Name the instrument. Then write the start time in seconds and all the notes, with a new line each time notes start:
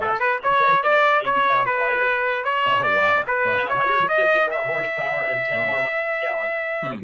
trumpet
0.00 A4
0.19 B4
0.43 C#5
0.83 D5
1.24 C#5
1.65 B4
2.44 C#5
2.82 D5
3.27 B4
3.68 C#5
4.08 D#5
4.50 E5